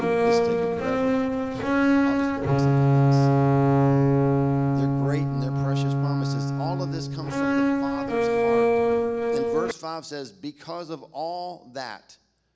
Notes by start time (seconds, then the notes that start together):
0.00 A#3
0.79 C4
1.61 C#4
2.44 C#3
7.29 C#4
8.07 A#3